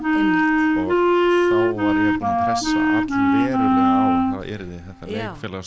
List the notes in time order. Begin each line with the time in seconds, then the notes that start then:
0.00 D#4
0.86 F4
1.74 D#4
2.19 A#3
2.61 D#4
3.06 C#4
3.49 C4